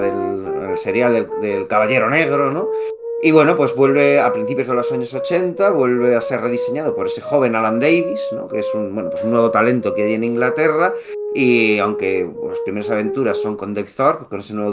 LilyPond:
\new Staff \with { instrumentName = "horn" } { \time 4/4 \tempo 4 = 141 f'4 g'8 a'8 ais'4 a'8 ais'8 | c''4 ais'4 a'4 ais'4~ | ais'4 b'2 ais'4 | cis''4 b'4 ais'8 cis''8 b'4 |
ais'4 dis''8 cis''2~ cis''8 | c''4 cis''2 c''4 | ais'2 gis'2~ | gis'4 ais'4 gis'8 g'8 gis'4 | }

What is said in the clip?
del en el serial del, del Caballero Negro, ¿no? Y bueno, pues vuelve a principios de los años 80, vuelve a ser rediseñado por ese joven Alan Davis, ¿no? Que es un, bueno, pues un nuevo talento que hay en Inglaterra. Y aunque pues, las primeras aventuras son con Dave Thorpe, con ese nuevo